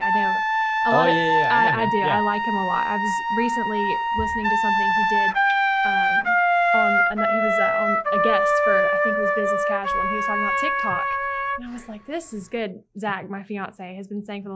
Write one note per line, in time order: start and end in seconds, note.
0.00 1.78 A5
1.78 4.43 A#5
4.43 5.33 A5
5.34 6.24 G5
6.24 7.14 F5
7.16 8.04 E5
8.04 9.83 D5
9.83 11.62 C#5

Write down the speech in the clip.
I know a Oh lot yeah, of yeah, yeah. know I, I him. do. Yeah. I like him a lot. I was recently listening to something he did um, on. A, he was uh, on a guest for I think it was Business Casual, and he was talking about TikTok. And I was like, "This is good." Zach, my fiance, has been saying for the